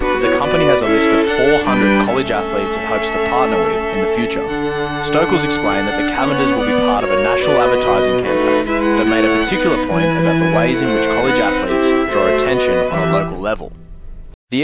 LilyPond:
<<
  \new Staff \with { instrumentName = "violin" } { \time 4/4 \tempo 4 = 144 b'8 cis''8 d''4 e''4 fis''4 | g''4 e''2.~ | e''2~ e''8. fis''4~ fis''16~ | fis''1~ |
fis''8. cis''4 d''8 dis''4. b'16~ | b'8. e''8 fis''2~ fis''8 gis''16~ | gis''4.~ gis''16 fis''2~ fis''16 | e''2 dis''4 e''4 | }
  \new Staff \with { instrumentName = "violin" } { \time 4/4 fis'4 b'4 a'2 | b'4 a'2.~ | a'1~ | a'2~ a'8. cis''4 d''16~ |
d''8. cis''4 b'2 fis'16~ | fis'8. b'4 cis''4 b'4~ b'16~ | b'2 c''4 b'4 | g'4 c''4 b'2 | }
  \new Staff \with { instrumentName = "viola" } { \time 4/4 d'8 e'8 fis'4 e'4 d'4~ | d'4 cis'2.~ | cis'2~ cis'8. d'4~ d'16~ | d'2~ d'8. cis'4 b16~ |
b8. fis'2. dis'16~ | dis'8. e'2 dis'4 e'16~ | e'2. dis'4 | e'4 fis'2 g'4 | }
  \new Staff \with { instrumentName = "cello" } { \time 4/4 b2 cis'4 d'4 | g4 a2.~ | a2~ a8. d4~ d16~ | d4.~ d16 d'4 b4~ b16~ |
b8. ais4 b4 b,4 a16~ | a8. gis4 a4 b4 e16~ | e4.~ e16 a4~ a16 b8 c'8~ | c'4 a4 b4 e4 | }
>>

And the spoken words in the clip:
that the company has a list of 400 college athletes it hopes to partner with in the future. Stokels explained that the Cavinders will be part of a national advertising campaign but made a particular point about the ways in which college athletes draw attention on a local level. The